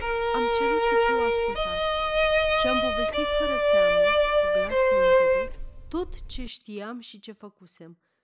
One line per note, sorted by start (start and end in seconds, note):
0.00 1.55 A#4
1.55 3.11 D#5
3.13 4.69 D5
4.70 5.48 C5